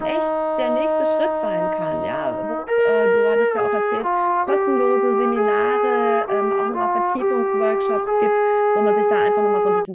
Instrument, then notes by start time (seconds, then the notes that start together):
trombone
0.00 D#4
2.67 A#4
3.56 G#4
4.03 F4
4.47 G4
5.35 G#4
6.27 G4
6.73 F4
7.19 G4
8.06 G#4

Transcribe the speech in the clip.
echt der nächste Schritt sein kann. Ja, äh, du hattest ja auch erzählt, kostenlose Seminare, ähm, auch nochmal Vertiefungsworkshops gibt, wo man sich da einfach nochmal so ein bisschen